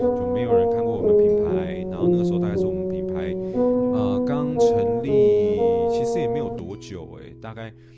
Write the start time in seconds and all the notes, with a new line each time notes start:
0.00 B3
0.48 A#3
1.02 G#3
1.48 F#3
2.01 F3
2.53 F#3
3.54 B3
4.56 A#3
5.07 G#3
5.57 A#3